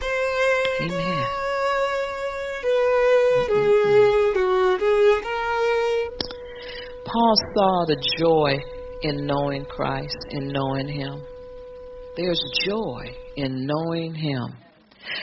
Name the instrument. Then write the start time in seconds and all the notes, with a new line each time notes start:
violin
0.01 C5
0.89 C#5
2.62 B4
3.48 G#4
4.35 F#4
4.79 G#4
5.23 A#4
6.08 B4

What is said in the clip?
Amen. Paul saw the joy in knowing Christ, in knowing Him. There's joy in knowing Him.